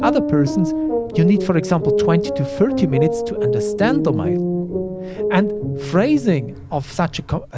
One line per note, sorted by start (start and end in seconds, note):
0.00 0.45 D4
0.45 0.89 D#4
0.89 1.11 A#3
1.12 1.34 G#3
1.35 1.79 F#3
1.80 2.24 G#3
2.24 2.68 C#4
2.68 2.91 C4
2.92 3.34 A#3
3.34 3.79 G#3
3.79 4.23 D#3
4.23 4.67 F3
4.72 5.16 F#3
5.16 5.61 G#3
5.62 6.51 C#3